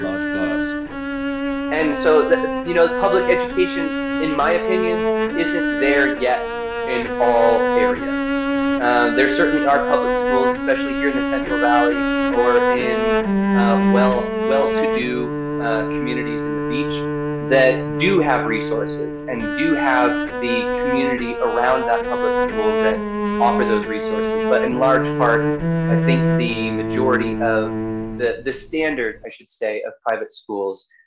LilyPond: \new Staff \with { instrumentName = "cello" } { \time 4/4 \tempo 4 = 68 d'4 cis'4 c'4 b4 | cis'4 a4 d'4 ais4 | b4 cis'4 d'4 b4 | cis'4 d'8 cis'8 b8 a8 g4 |
a4 d2.~ | d2 d'4 b4 | ais4 b8 a8 gis4 a4 | d4 e4 a,2 | }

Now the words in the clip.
large class. And so, the, you know, public education, in my opinion, isn't there yet in all areas. Uh, there certainly are public schools, especially here in the Central Valley or in uh, well well-to-do uh, communities in the beach that do have resources and do have the community around that public school that offer those resources. But in large part, I think the majority of the, the standard, I should say, of private schools